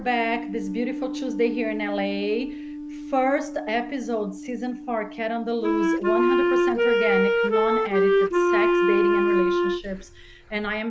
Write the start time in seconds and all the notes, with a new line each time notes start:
0.00 D4
5.61 E4
6.01 F4
6.75 A#4
7.50 A4
7.91 G4
8.30 F4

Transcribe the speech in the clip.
back this beautiful Tuesday here in LA. First episode, season four, Cat on the Loose, 100% organic, non edited sex, dating, and relationships. And I am